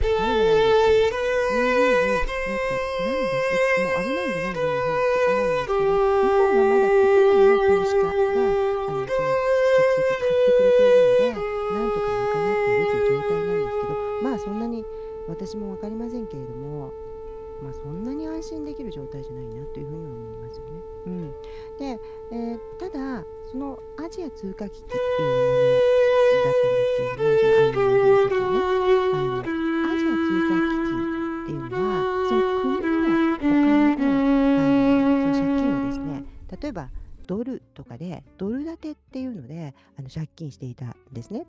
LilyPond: \new Staff \with { instrumentName = "violin" } { \time 4/4 \tempo 4 = 53 a'4 b'4 c''2 | b'4 g'2. | c''4 b'4 gis'2~ | gis'4 a'2.~ |
a'1~ | a'2 b'2 | a'8 g'8 fis'4 e'2 | fis'4 e'8 d'8 cis'2 | }